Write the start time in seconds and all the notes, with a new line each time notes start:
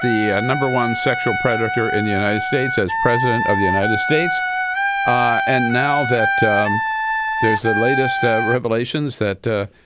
0.00 F#5
2.87 A5
3.81 F#5
4.75 G5
5.70 F#5
6.18 G5
6.64 A5
7.64 G5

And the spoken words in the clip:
the uh, number one sexual predator in the United States as president of the United States, uh, and now that um, there's the latest uh, revelations that uh,